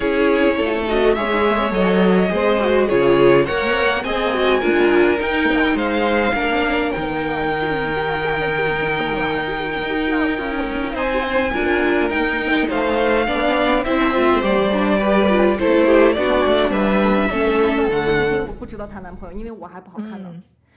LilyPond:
<<
  \new Staff \with { instrumentName = "violin" } { \time 4/4 \tempo 4 = 104 cis''4. dis''8 e''4 dis''4~ | dis''4 cis''4 fis''4 gis''4~ | gis''4 g''4 f''2 | g''1~ |
g''2. gis''4~ | gis''4 g''4 f''2 | e''4 d''2 c''4 | d''4 e''2 fis''4 | }
  \new Staff \with { instrumentName = "violin" } { \time 4/4 gis'4 a'4 cis''2 | c''4 gis'4 cis''4 dis''4 | ais'2 c''4 ais'4~ | ais'1~ |
ais'2. c''4 | ais'2 c''4 d''4 | c''2 b'4 a'8 g'8 | fis'4 b'4 a'2 | }
  \new Staff \with { instrumentName = "viola" } { \time 4/4 e'4. fis'8 gis'4 a'4 | gis'8 fis'8 f'4 ais'4 gis'8 fis'8 | f'4 dis'2 d'4 | dis'1~ |
dis'1 | f'4 dis'2 d'4 | e'8 f'8 g'8 d'8 g'8 f'8 e'4 | d'2 cis'4 a4 | }
  \new Staff \with { instrumentName = "cello" } { \time 4/4 cis'4 a4 gis4 fis4 | gis4 cis4 ais4 c'4 | d'4 dis'4 gis4 ais4 | dis1~ |
dis4 dis'4 cis'4 c'4 | d'4 dis'4 a4 b4 | c'4 g2 a4 | b8 a8 g4 a4 d4 | }
>>